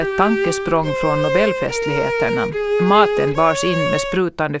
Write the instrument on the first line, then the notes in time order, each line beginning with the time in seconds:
violin
0.00 G4
0.83 C5
1.67 A#4
2.52 G#4
3.34 C#5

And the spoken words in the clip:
ett tankesprång från Nobelfestligheterna, Maten bars in med sprutande